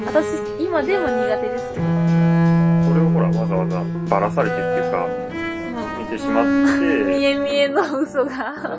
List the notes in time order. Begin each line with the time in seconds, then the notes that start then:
0.00 G#3
0.88 B3
1.76 E3
4.43 B3
5.30 E4
5.74 D#4
6.18 C#4